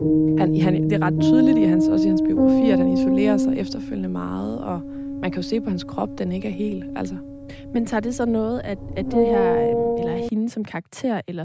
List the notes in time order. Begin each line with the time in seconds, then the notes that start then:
0.00 D#3
1.18 D#4
2.36 C4
3.53 C#4
9.12 A#3